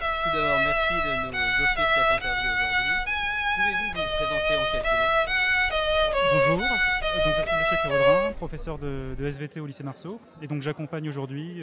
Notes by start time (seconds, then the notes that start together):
0.00 E5
1.33 F#5
1.76 E5
2.20 F#5
3.05 G#5
3.95 D#5
4.83 E5
5.27 F#5
5.70 D#5
6.13 C#5
6.59 F#5
7.01 D#5
7.46 E5
7.89 C#5